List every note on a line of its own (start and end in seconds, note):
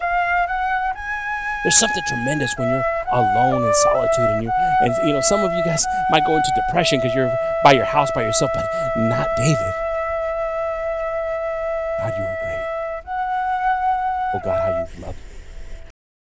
0.00 0.46 F5
0.47 0.93 F#5
0.94 2.57 G#5
2.57 3.03 E5
3.04 3.51 F#5
3.51 3.94 D5
3.94 4.40 E5
4.45 4.86 F#5
4.86 5.79 E5
5.81 6.74 F#5
6.75 13.03 E5
13.04 14.41 F#5
14.41 14.87 E5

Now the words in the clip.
There's something tremendous when you're alone in solitude and you and you know some of you guys might go into depression because you're by your house by yourself, but not David. God, you are great. Oh God, how you've loved me.